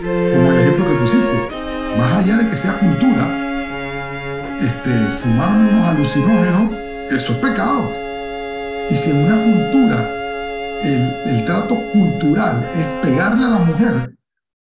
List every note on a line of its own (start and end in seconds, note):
0.00 0.74 F3
0.00 1.48 F4
0.00 0.75 A4
0.00 0.78 C5
0.75 1.49 A#3
0.75 1.52 A#4
0.75 1.49 C#5
1.49 2.24 C4
1.49 2.24 D#4
1.49 5.94 G#4
1.49 2.23 D#5
2.24 3.70 C#4
2.24 5.20 C#4
2.24 4.83 F5
3.70 4.44 C#3
4.48 5.21 C#4
4.83 5.20 F#5
5.20 5.95 C4
5.20 5.94 D#4
5.20 6.69 G#5
5.94 6.69 G#3
5.94 13.35 G#4
5.94 6.67 C5
6.67 12.61 C#4
6.67 14.06 C#5
6.67 14.06 F5
12.63 13.34 C4
13.34 14.06 A#3
13.34 14.06 A#4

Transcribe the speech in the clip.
como el ejemplo que pusiste, más allá de que sea cultura, este, fumarme unos alucinógenos, eso es pecado. Y si en una cultura el, el trato cultural es pegarle a la mujer,